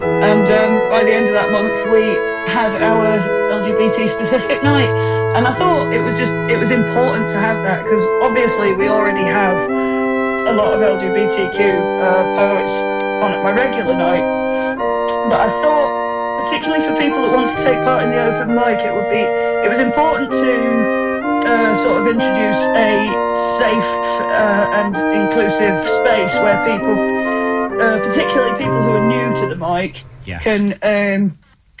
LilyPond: <<
  \new Staff \with { instrumentName = "trumpet" } { \time 4/4 \tempo 4 = 65 e''4 dis''4 cis''4 b'4 | cis''2 b'2~ | b'8 c''4 d''4 e''4 fis''8~ | fis''8 g''2.~ g''8 |
ais''2 g''2 | f''2 dis''4 f''4 | g''8 a''8 ais''2 g''4 | f''4 dis''4 d''4 c''4 | }
  \new Staff \with { instrumentName = "horn" } { \time 4/4 gis'8 a'8 b'4. a'8 gis'8 b'8~ | b'8 a'16 gis'16 a'4 gis'2~ | gis'8 a'4 g'2 a'8~ | a'8 b'2~ b'8 c''4 |
d''2 ais'4 dis''4 | d''2 c''4 ais'4 | c''4 d''2 ais'4 | c''8 d''8 g'8 a'8 b'4 g'4 | }
  \new Staff \with { instrumentName = "trombone" } { \time 4/4 b4. e'2~ e'8~ | e'1~ | e'4. d'4 c'4.~ | c'8 d'2~ d'8 dis'4 |
f'2 dis'8 f'8 g'8 gis'8 | ais'2 g'4 f'4 | dis'4 f'2 dis'4~ | dis'8 d'8 dis'8 f'8 g'8 f'8 dis'4 | }
  \new Staff \with { instrumentName = "tuba" } { \time 4/4 e8 fis8 gis4 a4 e8 gis8 | a4 a,4 e2~ | e8 a8 b8 c'8 b8 c'4 a8~ | a8 g2~ g8 c'4 |
ais2 dis'4 dis4 | ais2 c'4 d'4 | c'4 ais2 dis'4 | a8 b8 c'4 g4 c4 | }
>>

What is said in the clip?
And um, by the end of that month, we had our LGBT specific night. And I thought it was just, it was important to have that because obviously we already have a lot of LGBTQ uh, poets on at my regular night. But I thought, particularly for people that want to take part in the open mic, it would be, it was important to uh, sort of introduce a safe uh, and inclusive space where people, uh, particularly people who are new to the mic, Yeah. can um,